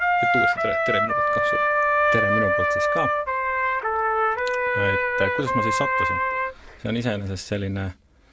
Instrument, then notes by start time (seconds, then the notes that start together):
trumpet
0.00 F5
0.56 E5
1.08 D5
3.26 C5
3.83 A4
4.36 B4
5.45 C5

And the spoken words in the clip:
ütle uuesti tere, tere minu poolt ka, sorry. tere minu poolt siis ka. et kuidas ma siis sattusin? see on iseenesest selline